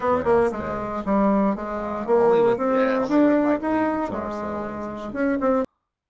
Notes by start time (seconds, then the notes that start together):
0.00 C4
0.24 A#3
0.51 G#3
1.05 G3
1.55 G#3
2.06 A#3
2.57 C4
3.08 D4
3.61 D#4
4.11 G#3
5.12 C#4
5.40 C4